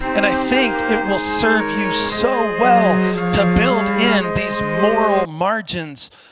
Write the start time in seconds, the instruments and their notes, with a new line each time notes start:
0.00 cello C4, clarinet D#4, flute G4, trumpet C5
0.54 cello A#3
1.04 cello G#3, flute G#4
1.57 flute A#4, trumpet C#5
2.08 clarinet G#4, flute C5, trumpet D#5
2.63 cello F#3
3.14 cello F3, flute C#5, trumpet F5
3.69 cello G3
4.21 cello G#3, flute C5, trumpet D#5
4.74 clarinet G4